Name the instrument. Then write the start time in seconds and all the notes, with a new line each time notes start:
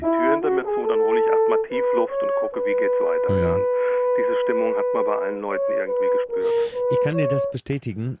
horn
0.02 E4
0.42 F#4
0.65 G#4
0.83 A4
1.70 B4
2.08 C#5
2.52 B4
5.47 C#5
5.85 B4
6.29 A#4
6.72 B4
7.11 C#5